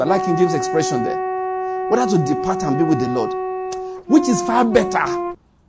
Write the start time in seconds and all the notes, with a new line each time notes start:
0.00 F#4
4.04 F4
4.66 F#4
5.00 F4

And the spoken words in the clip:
I like King James' expression there. Whether to depart and be with the Lord, which is far better,